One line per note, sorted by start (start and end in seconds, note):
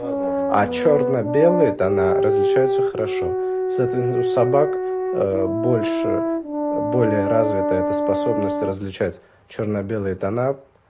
0.00 0.59 C#4
0.59 1.18 B3
1.18 1.76 D4
1.77 2.92 G4
2.92 5.27 F#4
5.29 6.43 E4
6.43 8.78 D4